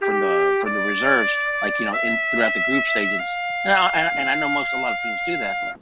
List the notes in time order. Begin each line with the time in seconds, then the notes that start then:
0.01 G4
0.65 D5
1.93 E5
3.19 F5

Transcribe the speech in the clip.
from the from the reserves, like you know, in throughout the group stages. And I, and, and I know most a lot of teams do that.